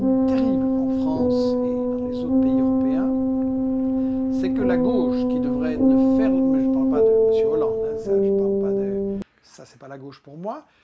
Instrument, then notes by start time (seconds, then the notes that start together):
tuba
0.00 C4
1.16 B3
2.28 C4
4.60 B3
5.78 C4
6.92 A3
8.05 G3